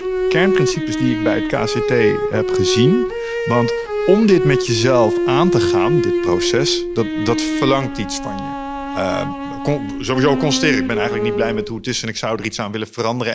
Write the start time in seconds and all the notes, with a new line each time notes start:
0.00 F#4
0.74 D#4
1.54 G#4
2.32 F#4
3.10 A#4
3.85 G#4
4.27 F#4
4.65 F4
6.97 D#4
7.75 C#4
10.11 C4
10.90 G#3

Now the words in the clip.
kernprincipes die ik bij het KCT heb gezien. Want om dit met jezelf aan te gaan, dit proces, dat, dat verlangt iets van je. Ehm, con- sowieso constateer ik ben eigenlijk niet blij met hoe het is en ik zou er iets aan willen veranderen.